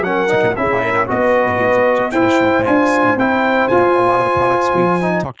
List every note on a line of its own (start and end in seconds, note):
0.00 0.52 F#3
0.00 0.28 C#4
0.00 0.58 A#4
0.00 0.55 F#5
0.28 0.54 D#4
0.55 1.09 C#4
0.55 1.07 E4
0.55 0.81 G#4
0.55 1.08 E5
0.81 1.07 A#4
1.07 2.12 B3
1.07 2.11 F#4
1.07 2.12 B4
1.07 2.11 D#5
2.11 2.64 E4
2.11 5.24 C5
2.11 2.63 G5
2.64 3.15 D4
2.64 3.16 F4
2.64 3.17 G#5
3.15 3.67 C4
3.15 3.71 E4
3.15 3.67 G5
3.67 4.73 F4
3.67 5.01 F4
3.67 5.24 G#5
4.73 5.24 F3
5.01 5.24 D#4